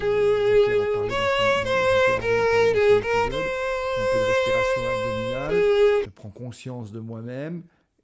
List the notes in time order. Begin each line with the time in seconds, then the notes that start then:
0.00 G#4
1.09 C#5
1.64 C5
2.21 A#4
2.74 G#4
3.02 A#4
3.31 C5
5.48 G#4